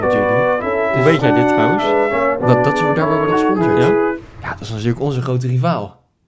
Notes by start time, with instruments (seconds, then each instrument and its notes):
0.00 tuba B3, trombone F#4, horn B4, trumpet D5
0.59 tuba C#4, trombone E4, horn A4, trumpet E5
0.89 horn G4
1.20 trombone D4, tuba D4, horn F#4, trumpet F#5
1.78 tuba G#3, horn B4, trumpet E5
2.09 tuba A#3, trombone C#4, horn C#5
2.39 tuba B3, trombone D4, horn F#4, trumpet D5
2.69 horn G#4
2.97 tuba C#4, trombone E4, horn A4, trumpet C#5
3.26 tuba D#4, trombone F#4
3.55 tuba E4, trombone G#4, horn G#4, trumpet B4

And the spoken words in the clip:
de JD. Hoe Dus- weet jij dit trouwens? Wat, dat ze daarvoor worden gesponsord. Ja? ja, dat is natuurlijk onze grote rivaal.